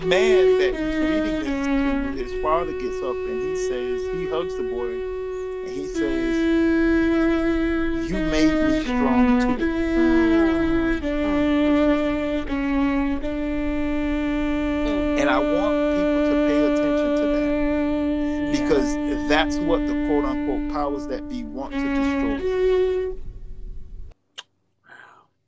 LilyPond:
\new Staff \with { instrumentName = "viola" } { \time 4/4 \tempo 4 = 83 fis'4 dis'4 cis'4 fis'4~ | fis'1~ | fis'16 e'2. dis'8.~ | dis'16 b4 e'2 d'8.~ |
d'4~ d'16 cis'4 d'4.~ d'16~ | d'1~ | d'1~ | d'2 cis'4 fis'4 | }